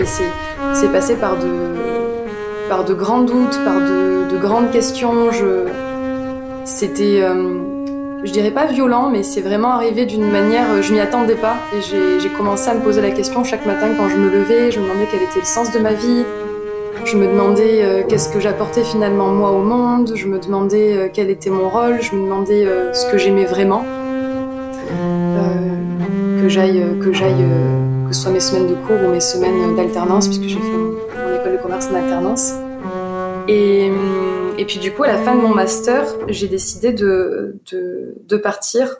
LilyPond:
\new Staff \with { instrumentName = "double bass" } { \time 4/4 \tempo 4 = 53 dis'8 cis'8 c'8 ais8 gis4 cis'4 | c'8 ais8 c'4 cis'2~ | cis'4 d'4 dis'8 d'8 c'4 | d'4 dis'4 gis4 ais4 |
dis2. dis'4 | b4 c'4 f4 g4 | c4 c'8 b8 a8 g8 a8 b8 | c'4 fis4 gis4 a4 | }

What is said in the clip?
et c'est, c'est passé par de, par de grands doutes, par de, de grandes questions. Je, c'était, euh, je dirais pas violent, mais c'est vraiment arrivé d'une manière, je m'y attendais pas et j'ai, commencé à me poser la question chaque matin quand je me levais. Je me demandais quel était le sens de ma vie. Je me demandais euh, qu'est-ce que j'apportais finalement moi au monde. Je me demandais euh, quel était mon rôle. Je me demandais ce que j'aimais vraiment. Euh, que j'aille, euh, que j'aille, euh, que ce soit mes semaines de cours ou mes semaines d'alternance, puisque j'ai fait mon, école de commerce en alternance. Et, et, puis du coup, à la fin de mon master, j'ai décidé de, de, partir